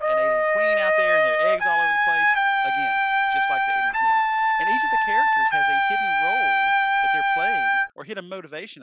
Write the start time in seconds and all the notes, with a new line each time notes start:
0.00 D#5
1.59 G#5
2.35 G5
3.93 A5
5.51 G5